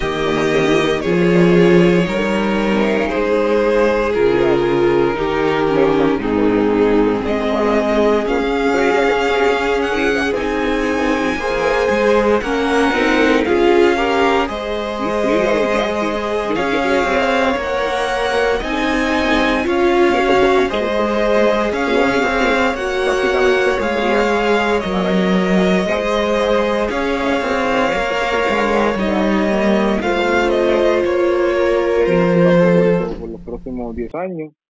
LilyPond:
<<
  \new Staff \with { instrumentName = "violin" } { \time 4/4 \tempo 4 = 58 dis''4 cis''2 c''4 | ais'2 gis'4 dis''4 | f''4. fis''8 gis''2 | fis''4 f''4 dis''2 |
f''4 fis''4 gis''4 f''4 | dis''4 f''4 fis''4 f''4 | dis''2 f''2 | dis''4 f''8 dis''8 cis''4 c''4 | }
  \new Staff \with { instrumentName = "violin" } { \time 4/4 g'4 gis'4 ais'4 gis'4~ | gis'4 g'4 dis'4 gis'4~ | gis'2. c''4 | ais'4 gis'8 ais'8 c''2 |
cis''2 dis''4 cis''4 | c''4 cis''2.~ | cis''4 c''4 cis''2~ | cis''4 c''4. ais'4 a'8 | }
  \new Staff \with { instrumentName = "viola" } { \time 4/4 ais4 f'4 dis'2 | f'4 dis'8 cis'8 c'2 | cis'2 dis'4 gis'4 | cis'8 dis'8 f'8 g'8 gis'2~ |
gis'4 ais'4 dis'4 f'8 fis'8 | gis'2 fis'4 gis'4 | ais'4 gis'2 ais'4 | dis'8 ais8 f'2. | }
  \new Staff \with { instrumentName = "cello" } { \time 4/4 dis4 f4 g4 gis4 | cis4 dis4 gis,4 gis4 | cis'2 c'4 ais8 gis8 | ais8 c'8 cis'4 gis2 |
cis'8 c'8 ais4 c'4 cis'4 | gis4 cis'8 c'8 ais4 gis4 | fis4 gis4 cis'8 c'8 ais8 gis8 | g4 a4 ais4 f4 | }
>>